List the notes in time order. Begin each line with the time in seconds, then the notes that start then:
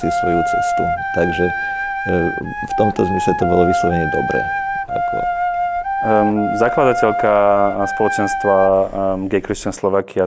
0.00 F5
0.96 G5
2.43 G#5
2.68 G5
2.95 G#5
3.41 F5
3.89 G5
4.87 F5
5.83 G5
6.34 F5
7.77 G5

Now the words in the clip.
si svoju cestu. Takže e, v tomto zmysle to bolo vyslovene dobré. Ako... Um, zakladateľka spoločenstva um, Gay Christian Slovakia,